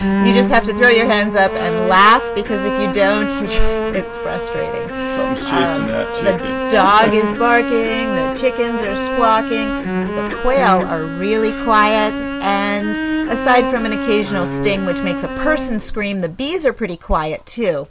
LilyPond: \new Staff \with { instrumentName = "cello" } { \time 4/4 \tempo 4 = 122 g4 gis2 a4 | ais4 c'4 cis'4 a4 | ais2 c'4 cis'4 | ais4 c'4 gis4 cis'4 |
c'4 ais4 c'4 cis'4 | fis8 gis8 ais8 fis8 cis'2~ | cis'2 dis'4 c'4 | cis'4 cis4 cis'4 c'4 | }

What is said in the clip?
you just have to throw your hands up and laugh because if you don't, you just, it's frustrating. Something's chasing um, that chicken. The dog is barking. The chickens are squawking. The quail are really quiet, and aside from an occasional sting which makes a person scream, the bees are pretty quiet too.